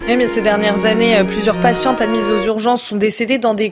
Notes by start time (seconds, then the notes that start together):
0.00 A#3 C#4 F4 A#4
0.23 G#3
0.50 F#3 F#4
1.24 G#4
1.49 F3 F#4 A#4 D#5
1.76 D#3
1.97 A#3 F4 C#5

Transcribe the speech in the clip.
Eh bien, Ces dernières années, euh, plusieurs patientes admises aux urgences sont décédées dans des